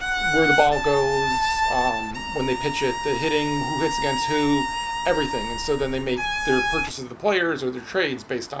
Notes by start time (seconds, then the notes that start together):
0.00 F#5
0.71 A5
2.14 A#5
6.16 G#5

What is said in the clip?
where the ball goes, um, when they pitch it, the hitting, who hits against who everything. And so then they make their purchases of the players or their trades based on